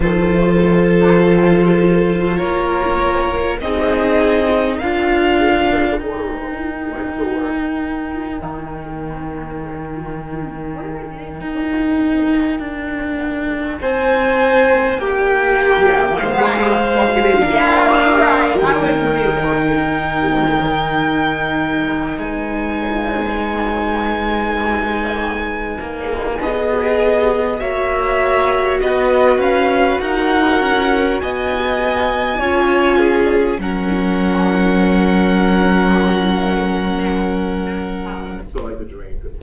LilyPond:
<<
  \new Staff \with { instrumentName = "violin" } { \time 4/4 \tempo 4 = 50 c''2 cis''4 dis''4 | f''4 g''2.~ | g''2.~ g''8 gis''8~ | gis''8 g''4 f''2 g''8~ |
g''2~ g''8 gis''4.~ | gis''2 dis''4 e''4 | dis''8 f''8 fis''4 gis''2 | fis''1 | }
  \new Staff \with { instrumentName = "violin" } { \time 4/4 a'2 ais'4 gis'4 | ais'1~ | ais'2.~ ais'8 c''8~ | c''8 g'4 c''4 ais'4.~ |
ais'2~ ais'8 b'4.~ | b'2. cis''4 | b'4 ais'4 dis''4 cis''8 gis'8 | ais'1 | }
  \new Staff \with { instrumentName = "viola" } { \time 4/4 f'2. dis'4 | f'4 dis'2.~ | dis'1~ | dis'2~ dis'8 d'4 dis'8~ |
dis'1~ | dis'2 gis'4 fis'4~ | fis'2. f'4 | cis'1 | }
  \new Staff \with { instrumentName = "cello" } { \time 4/4 f2 ais4 c'4 | d'4 dis'2 dis4~ | dis4. dis'4 d'4 c'8~ | c'8 ais4 gis4 ais4 dis8~ |
dis2~ dis8 gis4.~ | gis4. ais8 b4 ais4 | b8 cis'8 dis'8 cis'8 b4 cis'4 | fis1 | }
>>